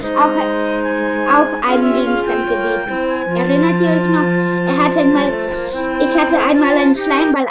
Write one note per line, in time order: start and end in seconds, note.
0.00 1.62 G#3
0.00 1.63 D#4
0.00 1.64 C5
0.00 0.82 D#5
0.83 1.64 G#5
1.62 2.24 C#4
1.62 2.86 F4
1.62 1.85 G#4
1.62 1.81 F5
1.81 2.03 G4
1.81 2.02 E5
2.03 2.43 G#4
2.03 2.24 F5
2.25 2.47 C4
2.25 3.07 G5
2.43 2.88 A#3
2.43 2.84 C#5
2.86 3.26 C4
2.86 3.27 E4
2.86 7.14 C5
3.09 3.37 G#5
3.26 5.10 F3
3.26 5.72 F4
3.37 5.71 A5
5.12 5.28 G3
5.28 5.48 A3
5.54 5.72 A#3
5.72 6.54 C4
5.72 6.54 E4
5.72 6.53 G5
6.53 6.94 F4
6.53 6.94 A5
6.94 7.34 D#4
6.94 7.34 G4
6.94 7.34 G5
7.14 7.34 A#4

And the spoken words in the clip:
auch, auch einen Gegenstand gebeten. Erinnert ihr euch noch? Er hatte einmal, ich hatte einmal einen Schleimball